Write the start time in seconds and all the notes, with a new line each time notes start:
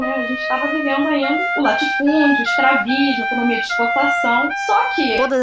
0.01 D#5
1.21 F5
1.63 G5
2.05 G#5
2.45 F5
2.87 G5
3.68 F5
4.49 G5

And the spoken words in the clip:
né? A gente estava vivendo ainda o latifúndio, o escravismo, a economia de exportação. Só que. Todas